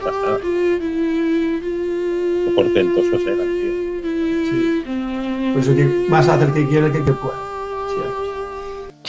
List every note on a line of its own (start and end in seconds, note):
0.00 0.41 G4
0.43 0.80 F4
0.80 1.61 E4
1.61 4.03 F4
4.03 4.84 E4
4.85 5.66 C4
5.66 6.47 F4
6.47 8.90 G4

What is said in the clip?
pasada. Qué portentosos eran, tío. Sí. Por eso que más hace el que quiere que el que puede. Siempre. O